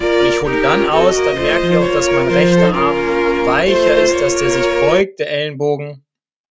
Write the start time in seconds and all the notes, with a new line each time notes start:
0.00 A#3 F4 A#4 D5
0.44 D#4 G4 A#4
0.68 C#4 F4
0.91 C4 F#4 A4 D#5
1.13 A#3 A#4
1.34 A3 F4 C5
1.62 F3
1.80 C#5
1.87 A#3
2.05 A#4
2.29 F3 C5
2.56 A4
2.62 D#4
2.71 A#3 C#4 F4 A#4
3.64 A3 F4 C5
4.11 A#3 C#5
4.35 A#4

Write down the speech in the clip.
und ich hole dann aus, dann merke ich auch, dass mein rechter Arm weicher ist, dass der sich beugt, der Ellenbogen,